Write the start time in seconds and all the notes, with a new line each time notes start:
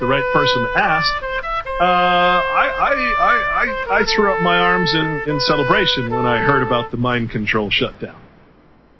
0.00 B4
0.81 D5
1.21 C5
1.42 E5
1.65 C5
2.84 D5
3.65 C5
3.86 A#4
4.05 A4
5.29 B4
6.10 A4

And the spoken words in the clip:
the right person to ask, uh, I, I, I, I, threw up my arms in, in celebration when I heard about the mind control shutdown.